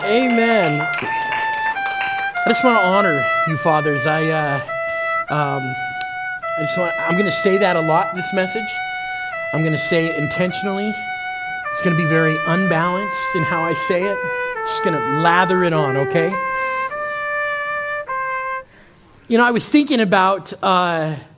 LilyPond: \new Staff \with { instrumentName = "trumpet" } { \time 4/4 \tempo 4 = 103 f''4.~ f''16 a''4~ a''16 g''4 | f''4 e''4 d''2 | e''4 fis''2 e''4~ | e''2 fis''2 |
e''2 fis''2 | d''2 c''2 | b'4 a'2 g'4 | c''4 d''2 c''4 | }